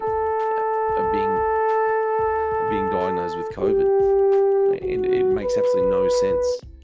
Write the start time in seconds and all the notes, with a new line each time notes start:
0.00 A4
3.59 G4
4.80 F#4
5.41 B4